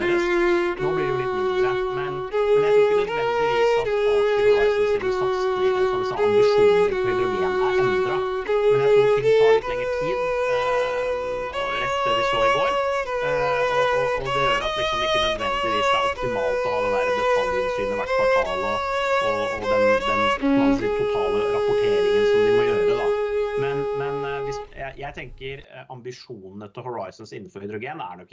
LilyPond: \new Staff \with { instrumentName = "violin" } { \time 4/4 \tempo 4 = 78 f'4 fis'2 gis'4 | ais'4 gis'4. fis'4. | gis'4 fis'2 gis'4 | a'8 b'2~ b'8 cis''4~ |
cis''4 b'4. cis''8 dis''4 | cis''4 b'2~ b'8 c''8 | cis''4. c''8 cis''8 cis'8 gis'4~ | gis'1 | }